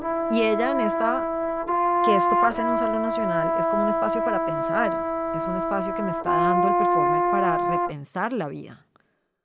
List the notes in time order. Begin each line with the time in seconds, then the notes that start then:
0.00 E4
1.67 F4
2.50 E4
6.25 F4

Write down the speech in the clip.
Y ella en esta, que esto pasa en un salón nacional, es como un espacio para pensar, es un espacio que me está dando el performer para repensar la vida,